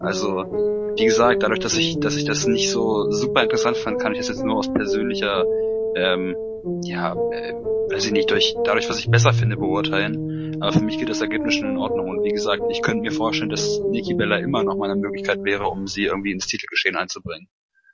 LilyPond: \new Staff \with { instrumentName = "tuba" } { \time 4/4 \tempo 4 = 124 fis4 gis4 a8 g8 fis8 e8 | d4 g4 gis4 a4 | b4 c'4 g4 a4~ | a4.~ a16 f4 ais4 a16~ |
a16 g8 a4 ais4 ais,4 dis16~ | dis2 dis'4. d'8 | c'8 ais8 gis4 ais4 dis4 | gis8 g8 f4 g2 | }